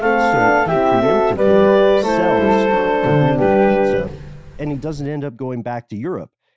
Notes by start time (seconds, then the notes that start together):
0.00 A3 C4 A4 F5
0.33 B3 D4
0.66 C4 E4 G4 E5
1.01 F#4 A4
1.36 G3 G4 B4 D5
2.02 A3 E4 A4 C5
2.38 G3
2.71 F#3 D4
3.06 D3
3.37 G3 G4 B4